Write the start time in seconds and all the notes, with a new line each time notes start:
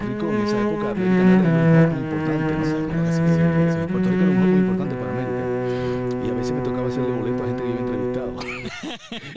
0.00 G#3
0.95 F#3
1.43 E3
1.91 D#3
2.92 E3
3.87 F#3
4.83 B2